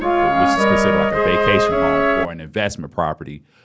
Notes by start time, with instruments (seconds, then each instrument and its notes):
0.00 bassoon G#3, clarinet F4, oboe C#5, flute F5
0.29 clarinet C#4
0.56 bassoon G3, clarinet A#4, flute D#5
1.11 bassoon G#3, clarinet G#4, oboe C5
1.69 bassoon C#4, oboe C#5, flute E5